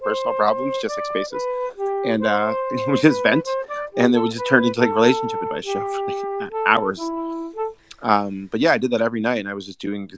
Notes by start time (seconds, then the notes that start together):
0.00 C5
0.86 D5
1.30 B4
1.74 G4
2.19 C5
3.04 B4
3.43 C5
3.67 D5
3.91 G4
4.11 A4
4.36 B4
4.75 A4
5.62 G4
6.49 A4
6.94 E4
7.53 A4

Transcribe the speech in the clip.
personal problems, just like Spaces, and uh, and it would just vent, and it would just turn into like a relationship advice show for like hours. Um, but yeah, I did that every night, and I was just doing.